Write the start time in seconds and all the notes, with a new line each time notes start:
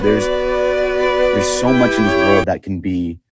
0.00 B3 F#4 B4 D5
1.64 E4 G4 G5
2.04 C#5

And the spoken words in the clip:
There's there's so much in this world that can be